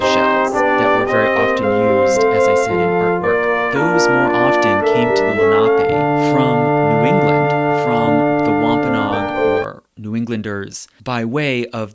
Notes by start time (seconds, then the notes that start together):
0.00 C4 D#4 G4 C5
0.51 B3 D4 D5
1.06 C4 D#5
1.34 A#3
1.60 G#3 C5 F5
1.87 G3
2.15 A3
2.67 F3 F4 A4
3.21 A#3 A#4 D5
3.74 D4 F4 A#4
4.28 D5
4.79 A3 A#4 E5
5.08 G3
5.34 A3 C#4 A4
5.64 F5
5.88 D3 D4
8.03 D4
8.82 C4
9.10 A#3 A#4 G5
9.34 A3 C5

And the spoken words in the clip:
shells that were very often used, as I said, in artwork, those more often came to the Lenape from New England, from the Wampanoag or New Englanders, by way of